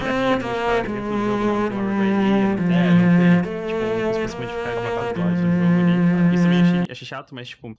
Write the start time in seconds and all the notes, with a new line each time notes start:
0.00 C4
0.41 A#3
0.86 G#3
1.71 G3
2.58 F3
3.44 A3
4.29 A#3
5.15 F3